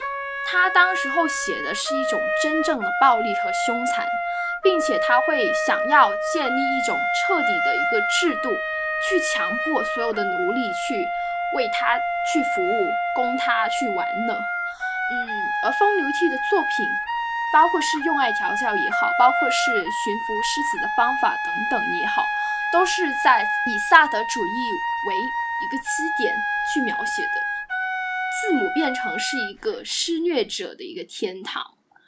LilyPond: \new Staff \with { instrumentName = "trumpet" } { \time 4/4 \tempo 4 = 65 cis''2 dis''4 f''4~ | f''4 dis''2 f''4~ | f''4 dis''2 f''4~ | f''1 |
fis''8 gis''2 ais''4 gis''8~ | gis''8 f''4 ais''4 gis''4.~ | gis''2 ais''2 | gis''2 fis''2 | }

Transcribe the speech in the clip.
他当时候写的是一种真正的暴力和凶残，并且他会想要建立一种彻底的一个制度。去强迫所有的奴隶去为他去服务，供他去玩乐。嗯，而风流倜的作品，包括是用爱调教也好，包括是驯服狮子的方法等等也好，都是在以萨德主义为一个基点去描写的。字母变成是一个施虐者的一个天堂，